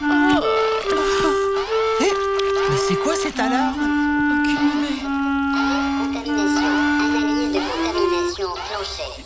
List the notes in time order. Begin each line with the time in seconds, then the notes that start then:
0.00 D4
0.40 A4
0.84 G4
1.67 A4
2.06 G4
3.33 C4
3.74 D4
4.99 C#4
6.24 D4
7.72 E4
7.91 F4